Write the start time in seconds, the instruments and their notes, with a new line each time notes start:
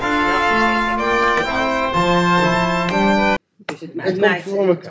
0.00 double bass D4, trombone F4, oboe A4, violin F5
0.49 double bass A3
0.96 double bass A#3, oboe D5, violin G5
1.44 double bass C4, trombone E4, oboe C5
1.92 double bass F3, trombone F4, violin A5
2.42 trombone E4
2.89 double bass G3, trombone D4, violin G5
3.16 oboe B4